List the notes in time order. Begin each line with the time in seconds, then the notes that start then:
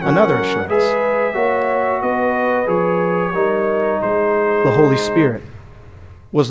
0.00 F#3 C#4 A#4 F#5
0.67 G#3 G#4 B4 E5
1.33 A#3 F#4 C#5
2.01 B3 B4 D#5
2.66 F3 G#4 C#5
3.33 G3 D#4 A#4
4.01 G#3 G#4 C5